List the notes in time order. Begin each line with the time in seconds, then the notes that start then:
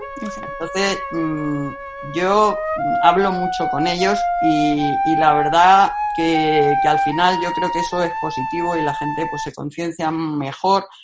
0.00 C#5
2.41 D#5
2.77 F5
3.17 F#5
3.97 F5
4.76 G5
5.57 G#5
6.33 G5
7.10 A#5
7.89 A5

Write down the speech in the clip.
Entonces, mm, yo hablo mucho con ellos y, la verdad que, al final yo creo que eso es positivo y la gente pues se conciencia mejor